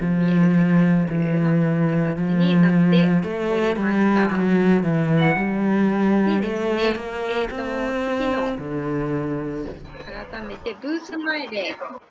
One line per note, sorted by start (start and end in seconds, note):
0.00 1.07 F3
1.09 2.16 E3
2.16 3.23 F3
3.23 3.76 A3
3.76 4.30 G3
4.30 4.83 F#3
4.83 5.36 E3
5.36 6.43 G3
6.43 6.95 A3
6.95 7.49 A#3
7.50 8.58 C4
8.58 9.65 D3